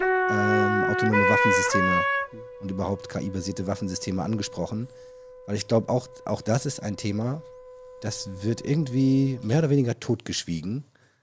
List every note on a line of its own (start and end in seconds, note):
0.00 1.12 F#4
1.12 1.68 B4
1.70 2.27 C#5
2.27 9.62 B4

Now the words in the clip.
ähm, autonome Waffensysteme und überhaupt KI-basierte Waffensysteme angesprochen. Weil ich glaube, auch, auch das ist ein Thema, das wird irgendwie mehr oder weniger totgeschwiegen.